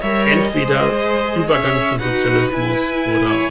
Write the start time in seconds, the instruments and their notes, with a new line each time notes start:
0.00 cello G3, viola A#4, violin C#5 E5
0.27 violin D#5
0.52 cello G#3, viola G#4, violin C5
1.47 cello C#4, violin C#5 E5
1.98 cello D#4, viola F#4, violin B4 F#5
2.50 viola E4, cello E4, violin G#5
3.26 violin C#5